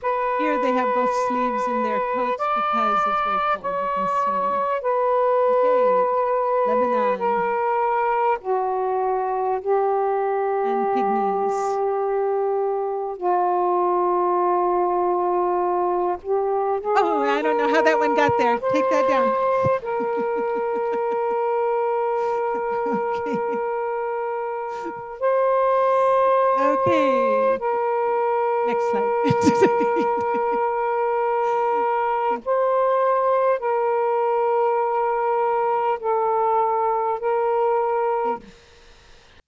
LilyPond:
\new Staff \with { instrumentName = "saxophone" } { \time 4/4 \tempo 4 = 50 b'2 d''4 cis''4 | b'2 ais'4 fis'4 | g'2. f'4~ | f'4. g'8 gis'8 ais'4 c''8~ |
c''8 ais'2.~ ais'8~ | ais'4 c''2 ais'4~ | ais'2. c''4 | ais'2 a'4 ais'4 | }